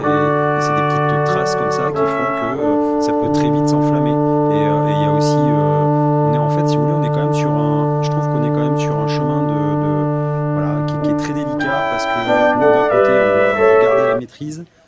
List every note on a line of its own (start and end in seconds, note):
0.00 1.28 D3
0.00 1.93 F#4
0.00 12.27 A4
0.00 1.94 D5
1.28 1.92 F#3
1.93 2.57 A3
1.93 2.57 C#4
1.93 2.58 E5
2.58 3.22 D4
2.58 11.62 D4
2.58 11.58 F#5
3.24 10.98 D3
10.99 11.63 D4
11.58 12.26 C#4
11.58 12.25 E4
11.58 12.55 G5
12.25 12.58 B3
12.25 12.90 D4
12.25 13.56 D5
12.59 12.91 A3
12.59 12.90 F#5
12.90 13.55 G3
12.90 13.54 B4
12.90 14.19 E5
13.55 14.19 A3
13.55 13.87 A4
13.55 14.19 C#5
13.88 14.19 G4